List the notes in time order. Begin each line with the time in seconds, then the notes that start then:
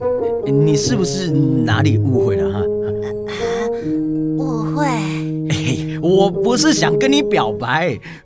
0.01 B3
0.20 A#3
0.41 G#3
0.85 C#3
1.26 D#3
1.69 G#2
2.12 G3
2.54 G#3
3.39 A#3
3.81 D#3
6.12 F3
6.34 G3
6.55 D#3
6.76 G#3